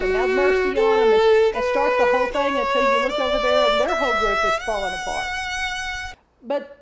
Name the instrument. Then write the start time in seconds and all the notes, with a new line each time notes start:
violin
0.00 F#4
0.75 A4
1.53 B4
2.33 C#5
3.09 D5
3.88 E5
4.59 F#5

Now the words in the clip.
and have mercy on them and, and start the whole thing until you look over there and their whole group is falling apart. But